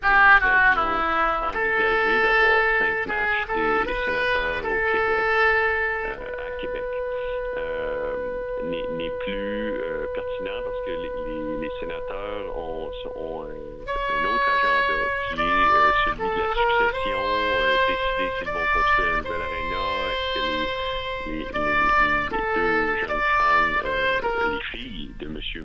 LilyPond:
\new Staff \with { instrumentName = "oboe" } { \time 4/4 \tempo 4 = 78 g'8 fis'8 e'4 a'2 | gis'8 a'8 b'4 a'2 | b'1~ | b'1~ |
b'2 cis''2 | d''4 a'8 ais'8 c''2 | d''4 c''2. | d''4 a'4 d''4 c''8 ais'8 | }